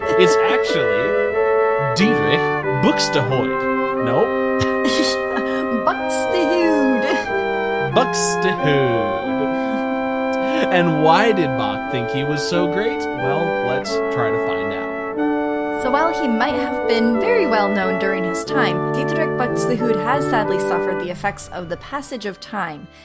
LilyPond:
<<
  \new Staff \with { instrumentName = "trumpet" } { \time 4/4 \tempo 4 = 91 e''2. d''4 | b'4 c''4 dis''2~ | dis''4 g''4 gis''4 g''4 | gis''4 g''2.~ |
g''2. fis''4 | g''4 e''2 fis''4~ | fis''2 e''2 | d''2 a'4 b'4 | }
  \new Staff \with { instrumentName = "horn" } { \time 4/4 cis''4 d''4 cis''4 a'4 | g'1~ | g'4 c''2 ais'4 | gis'4 cis''4 c''2~ |
c''2 a'2 | b'4 a'2.~ | a'4 b'2 a'8 e'8 | fis'4. g'8 a'8 fis'8 g'4 | }
  \new Staff \with { instrumentName = "trombone" } { \time 4/4 a'4 b'4 a'4 fis'4 | d'4 c'2.~ | c'4 dis'2 e'4 | f'2 e'2~ |
e'2. d'4~ | d'4 cis'2 d'4~ | d'2. cis'4 | a2 d'2 | }
  \new Staff \with { instrumentName = "tuba" } { \time 4/4 a4. gis8 a4 d4 | g4 c'2.~ | c'4. ais8 gis4 g4 | f4 c'8 ais8 c'2~ |
c'2 cis'4 d'4 | g4 a2 d'4 | cis'4 b8 a8 g4 a4 | d4. e8 fis8 d8 g4 | }
>>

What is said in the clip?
It's actually Dietrich Buxtehude. Nope. Buxtehude. Buxtehude. and why did Bach think he was so great? Well, let's try to find out. So while he might have been very well known during his time, Dietrich Buxtehude has sadly suffered the effects of the passage of time,